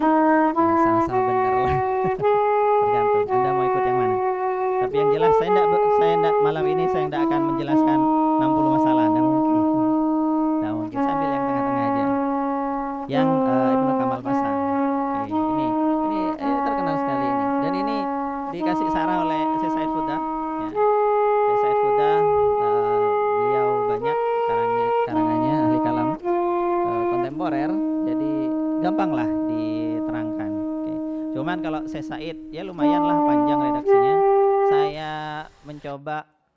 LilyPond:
\new Staff \with { instrumentName = "saxophone" } { \time 4/4 \tempo 4 = 55 dis'8 e'8 fis'4 gis'4 fis'4~ | fis'8 gis'16 a'16 gis'4 fis'8 e'8 dis'4~ | dis'2 cis'2 | c'4 cis'4 dis'4 cis'4~ |
cis'4 dis'2 gis'4~ | gis'2 ais'4 dis'4 | f'4 dis'2.~ | dis'2 d'4 g'4 | }